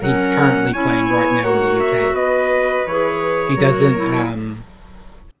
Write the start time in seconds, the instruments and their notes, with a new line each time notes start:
0.00 bassoon F#3, clarinet C#4, viola A#4, trumpet F#5
0.72 bassoon C#4, clarinet E4, viola C#5, trumpet G#5
1.07 bassoon B3
1.42 bassoon A#3, clarinet F#4, trumpet F#5
1.79 trumpet E5
2.12 bassoon B3, viola B4, trumpet D#5
2.86 bassoon E3, clarinet G#4, trumpet C#5
3.55 bassoon F#3, clarinet F#4, viola A#4
3.95 clarinet E4